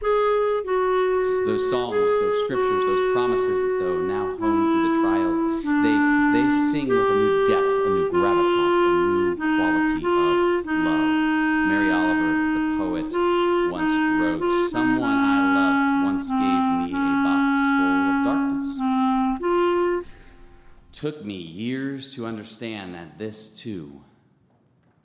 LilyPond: \new Staff \with { instrumentName = "clarinet" } { \time 4/4 \tempo 4 = 96 gis'4 fis'2 gis'4 | fis'2. e'4~ | e'4 d'2 g'4~ | g'4 f'2 dis'4 |
f'4 dis'2.~ | dis'4 f'4 dis'4 f'8 dis'8 | cis'2 c'4 cis'4~ | cis'2 c'4 f'4 | }